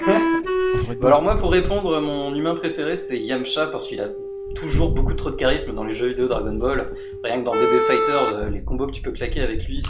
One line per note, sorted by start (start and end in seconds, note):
0.00 0.42 E4
0.43 0.83 F#4
0.83 7.50 G4
7.50 8.33 A4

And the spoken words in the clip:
Bon, alors moi pour répondre, mon humain préféré c'est Yamcha parce qu'il a toujours beaucoup trop de charisme dans les jeux vidéo Dragon Ball. Rien que dans DB Fighters, euh, les combos que tu peux claquer avec lui, c'est